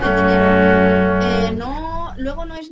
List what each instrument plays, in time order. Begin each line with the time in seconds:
0.00 cello F#2, viola A3, oboe C#4 F#4